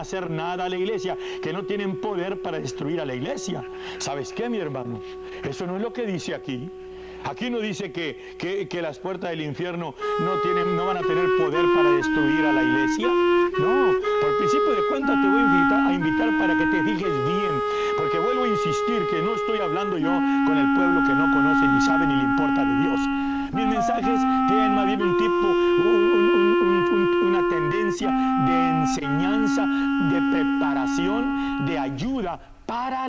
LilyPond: \new Staff \with { instrumentName = "clarinet" } { \time 4/4 \tempo 4 = 60 fis'1~ | fis'1~ | fis'2 gis'4 fis'8 f'8 | dis'4 f'8 fis'8 gis'4 cis'4 |
dis'4 gis'2. | cis'2.~ cis'8 c'16 ais16 | c'4 f'2. | c'4 cis'2. | }